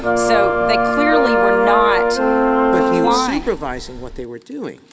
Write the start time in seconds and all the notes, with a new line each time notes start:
0.00 A#2 A#3 F4 D5
1.10 A#3
2.14 A3 C4 C5